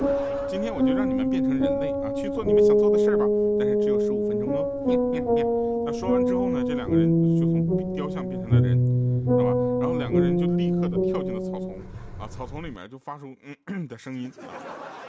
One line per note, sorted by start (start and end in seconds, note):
0.00 0.78 C#4
0.78 1.59 C4
1.60 2.41 C#4
2.45 4.46 G#3
4.46 4.85 C#4
4.85 5.26 B3
5.26 6.06 A#3
6.06 6.87 B3
6.88 7.67 E3
7.67 8.48 F#3
8.50 9.27 B2
9.27 10.08 B3
10.11 10.92 F3
10.94 11.75 F#3